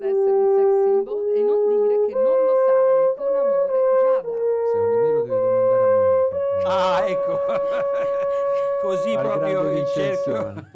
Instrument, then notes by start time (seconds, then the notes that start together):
horn
0.00 G4
1.07 G#4
2.11 C5
3.17 C#5
3.68 C5
4.23 A#4
5.29 C5
6.32 C#5